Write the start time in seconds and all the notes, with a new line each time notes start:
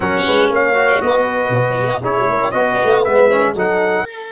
0.00 F#3 C#4 A#4 F#5
0.25 G#3 B4
0.49 A#3 C#5 F5
0.74 F#4
1.01 B3 B4 D#5
1.49 B2
2.00 C#4 E4 G#4 C#5
2.29 A#4
2.51 B3 F#4 B4 D#5
2.83 A3
3.03 G#3 B3 E5
3.30 C#4
3.53 F#3 D#4 A4 F#5